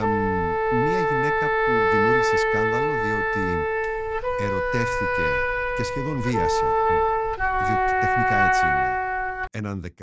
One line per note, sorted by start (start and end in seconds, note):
0.00 4.21 A4
4.22 6.33 B4
6.33 7.37 A4
7.37 9.47 F#4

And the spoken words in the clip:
μία γυναίκα που δημιούργησε σκάνδαλο διότι ερωτεύθηκε και σχεδόν βίασε, διότι τεχνικά έτσι είναι, έναν